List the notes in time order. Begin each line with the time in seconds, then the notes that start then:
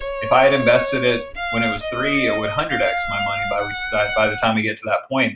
0.00 C#5
1.35 F5
1.80 D#5
2.69 F5
3.57 F#5